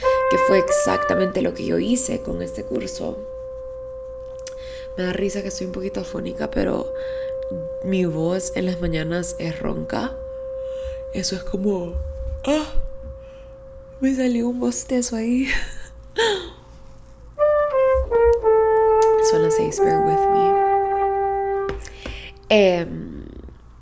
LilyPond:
\new Staff \with { instrumentName = "horn" } { \time 4/4 \tempo 4 = 88 c''4 d''4 c''2~ | c''1~ | c''1~ | c''1~ |
c''1~ | c''1~ | c''4. d''8 c''8 ais'8 a'4~ | a'4 g'2. | }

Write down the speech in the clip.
que fue exactamente lo que yo hice con este curso. Me da risa que estoy un poquito afónica, pero mi voz en las mañanas es ronca. Eso es como... ¡Ah! Me salió un bostezo ahí. Son las seis, bear with me. Eh,